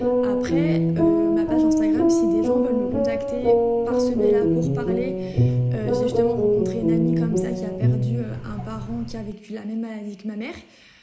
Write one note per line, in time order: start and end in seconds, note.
0.00 0.48 B3
0.48 0.96 E3
0.98 1.47 E4
1.47 1.96 D#4
1.99 2.43 E4
2.43 2.92 B3
2.93 3.41 C#4
3.44 3.89 A#3
3.89 4.14 B3
4.17 4.41 G#3
4.41 4.63 E3
4.63 4.85 C#3
4.85 5.34 F#3
5.36 5.85 B2
5.87 6.11 B3
6.13 6.36 A#3
6.36 6.58 G#3
6.58 6.82 F#3
6.82 7.30 E3
7.32 7.80 F#3
7.81 8.29 B2